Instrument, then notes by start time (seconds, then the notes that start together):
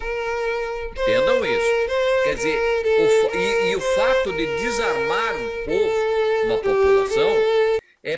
violin
0.00 A#4
0.96 C5
1.41 A#4
1.87 C5
2.36 A#4
2.83 A4
3.28 A#4
3.79 C5
4.25 A#4
5.68 A4
6.62 G4
7.10 A4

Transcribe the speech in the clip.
Entendam isso. Quer dizer, o, e, e o fato de desarmar um povo, uma população, é